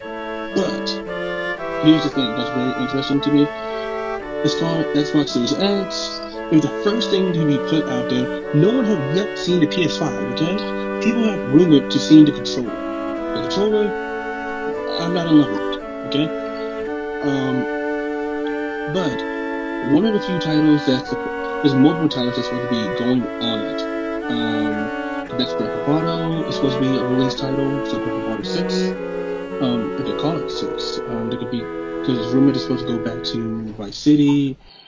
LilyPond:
<<
  \new Staff \with { instrumentName = "clarinet" } { \time 4/4 \tempo 4 = 57 cis''4 d''8 e''8 f''4 e''4 | d''4 e''4 cis''4 d''4 | cis''4 b'2. | e''4 fis''4 d''4 e''4 |
fis''4. g''8 a''4 g''4 | fis''4 d''4 e''4 fis''4 | e''4 d''4 cis''4 b'4 | a'2 gis'2 | }
  \new Staff \with { instrumentName = "viola" } { \time 4/4 a'4. cis''8 d''4 cis''4 | a'4 b'4 a'2~ | a'4 g'2~ g'8 fis'8 | e'4 a'4. g'8 a'4~ |
a'2. b'4 | cis''4 b'4 a'2 | gis'4 fis'4 e'4 fis'8 gis'8 | fis'2 e'2 | }
  \new Staff \with { instrumentName = "cello" } { \time 4/4 e'4 f'8 g'8 a'4. g'8 | fis'4 e'2 d'4 | fis'4 d'2. | cis'8 b8 cis'4 d'4 a4 |
d'2 e'4 d'4 | cis'4 fis'4 e'4 d'8 cis'8 | b4 a8 b8 cis'4 fis8 cis'8~ | cis'4 b2. | }
  \new Staff \with { instrumentName = "bassoon" } { \time 4/4 a8 g8 f8 e8 d4 a4 | d4 gis4 a8 g8 fis4 | d4 g2. | gis4 a4 b4 cis'4 |
d'2 cis'4 b4 | ais4 b4 cis'4 d'4 | e4 fis8 gis8 a4 dis8 f8 | fis8 e8 dis8 b,8 e2 | }
>>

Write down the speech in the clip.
But here's the thing that's very interesting to me. It's called Xbox Series X. It was the first thing to be put out there. No one have yet seen the PS5. Okay. People have rumored to seeing the controller. The controller, I'm not in love with it. Okay. Um. But one of the few titles that's there's multiple titles that's supposed to be going on it. Um, the next Grand Theft Auto is supposed to be a release title, so Grand Theft Auto 6. Um, if they call it 6, um, there could be because it's rumored it's supposed to go back to Vice City.